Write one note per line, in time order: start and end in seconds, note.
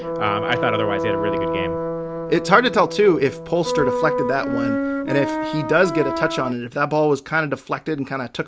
0.00 3.61 E3
3.62 4.34 B3
4.36 5.05 C#4
5.05 5.77 D#4
5.81 6.53 E4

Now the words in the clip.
um, I thought otherwise he had a really good game. It's hard to tell too if Polster deflected that one, and if he does get a touch on it, if that ball was kind of deflected and kind of took